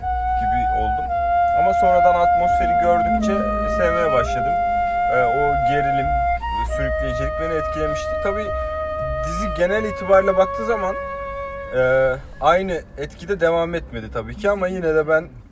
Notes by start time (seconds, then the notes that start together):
0.00 F#5
1.07 F5
3.20 D#5
4.24 F5
6.39 A#5
6.68 D#5
9.64 C#5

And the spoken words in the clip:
gibi oldum. Ama sonradan atmosferi gördükçe sevmeye başladım. Ee, o gerilim, sürükleyicilik beni etkilemişti. Tabii dizi genel itibariyle baktığı zaman e, aynı etkide devam etmedi tabii ki ama yine de ben